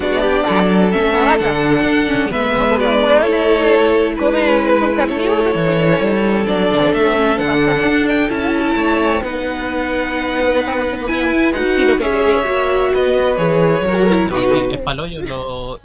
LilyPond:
<<
  \new Staff \with { instrumentName = "violin" } { \time 4/4 \tempo 4 = 130 d''2 e''4 fis''4~ | fis''4 e''4 d''4 cis''4~ | cis''4 b'2 cis''4~ | cis''2 d''4 e''4 |
fis''4. g''8 a''2 | fis''1 | gis''4 fis''4 e''2 | dis''4 cis''2 b'4 | }
  \new Staff \with { instrumentName = "violin" } { \time 4/4 fis'8 g'8 a'2.~ | a'4 b'2 a'4~ | a'4 b'2 a'4~ | a'1~ |
a'2. cis''4 | b'1~ | b'2 cis''2 | b'2 ais'4 fis'4 | }
  \new Staff \with { instrumentName = "viola" } { \time 4/4 d'2 cis'4 d'4~ | d'8 cis'8 b2 e'4~ | e'1~ | e'2 d'4. cis'8 |
d'2 e'2 | dis'1 | e'4 fis'4 gis'4 fis'4~ | fis'4 gis'4 fis'8 e'8 dis'4 | }
  \new Staff \with { instrumentName = "cello" } { \time 4/4 b4 fis4 a4 d4 | d'4 gis2 a4~ | a4 gis2 a4 | e4 g4 fis8 d8 a4 |
d4 d'4 cis'4 a4 | b1 | e'4 dis'4 cis'4 ais4 | b4 e4 fis4 b,4 | }
>>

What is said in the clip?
comían pasto, así una vaca. Y no, pues los hueones comen, son carnívoros, pues yo una vez como que estaba po. viendo así de pasar National Geographic y vi como un hipopótamo se comía un antílope bebé. Y yo así, pobre No, sí, antílope. es paloyo. Los,